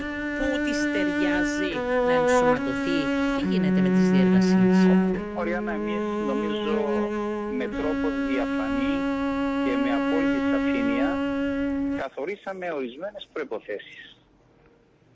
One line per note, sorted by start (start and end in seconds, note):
0.00 1.71 D4
1.73 2.56 B3
2.56 3.42 C#4
3.42 5.14 F#3
5.17 7.72 G#3
7.72 12.00 C#4